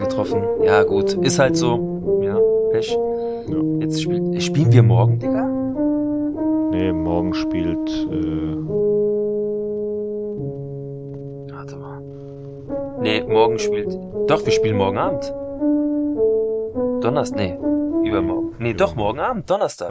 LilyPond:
\new Staff \with { instrumentName = "tuba" } { \time 4/4 \tempo 4 = 104 c'8 ais8 a8 g8 f8 e8 f8 g8 | a4 ais4 dis4 f4 | ais,4 c'4 d'4 dis'4~ | dis'2 dis4 gis4~ |
gis2 cis2~ | cis2 cis'8 b8 a8 gis8 | fis8 gis8 a8 b8 cis'4 d'4 | a4 b4 cis'8 d'8 e'4 | }